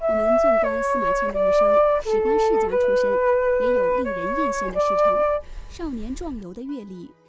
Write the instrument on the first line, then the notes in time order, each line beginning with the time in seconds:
flute
0.00 E5
0.63 C#5
1.33 D5
2.05 A4
2.70 B4
4.04 C#5
4.74 D5